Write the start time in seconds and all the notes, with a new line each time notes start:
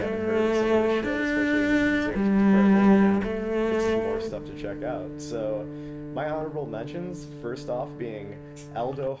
0.00 A3
1.03 D4
2.14 G3
3.23 A3
4.27 D3